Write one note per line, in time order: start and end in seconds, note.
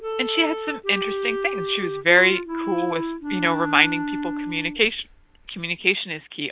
0.00 0.80 A4
0.83 2.03 G4
2.05 2.45 F4
2.45 3.20 E4
3.20 4.80 D4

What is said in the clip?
and she had some interesting things. She was very cool with, you know, reminding people communication. Communication is key.